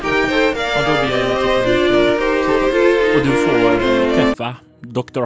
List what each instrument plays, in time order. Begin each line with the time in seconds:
0.00 cello D#4, viola G4, violin A#4 G5
0.28 viola A4, violin C5
0.52 cello A#3, viola A#4, violin D5 F5
0.84 viola G#4
1.09 cello C4, viola G4, violin D#5
1.35 violin C5
1.63 cello D4, viola F4, violin D5
1.90 violin A#4
2.16 cello D#4, viola G4, violin C5
2.47 violin A4
2.58 violin G4
2.70 cello F4, viola F4, violin A4
2.99 viola D#4
3.25 cello A#3, viola D4, violin F4 A#4
3.80 cello A3, viola C4, violin C5
4.09 violin D5